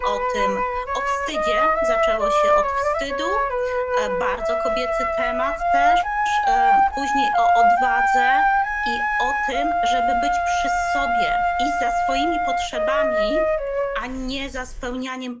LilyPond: \new Staff \with { instrumentName = "flute" } { \time 4/4 \tempo 4 = 137 b'2 cis''4 dis''4 | e''4 d''4 cis''8 d''16 e''16 cis''4 | b'2 e''2~ | e''8. f''4 gis''4 g''4 gis''16~ |
gis''8. f''4 g''2 gis''16~ | gis''4.~ gis''16 f''2~ f''16~ | f''1~ | f''4 dis''2 cis''4 | }